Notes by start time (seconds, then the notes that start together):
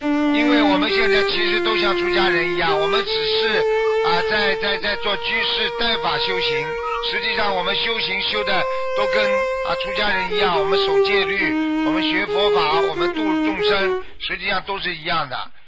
0.01 D4
0.87 G4
1.33 F4
2.65 G4
3.06 A4
4.83 A#4
8.31 C5
10.08 A#4
10.29 G#4
10.52 G4
11.39 D#4
12.26 G#4
12.70 G4
12.95 F4
13.14 D#4
13.57 G#4
13.80 F#4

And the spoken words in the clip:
因为我们现在其实都像出家人一样，我们只是啊、在在在做居士代法修行。实际上我们修行修的都跟啊出家人一样，我们守戒律，我们学佛法，我们度众生，实际上都是一样的。